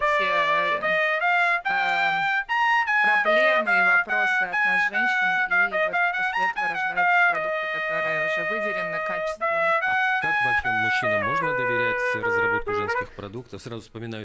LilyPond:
\new Staff \with { instrumentName = "trumpet" } { \time 4/4 \tempo 4 = 147 d''2 dis''4 f''4 | g''2 ais''4 gis''4 | dis''4 f''4 fis''4 gis''4 | fis''4. f''8 dis''8 f''8 fis''8 ais''8 |
gis''8 fis''8 f''4 dis''2~ | dis''2. e''4 | fis''4 gis''4 fis''4 dis''8 cis''8 | b'2 ais'4 gis'8 ais'16 b'16 | }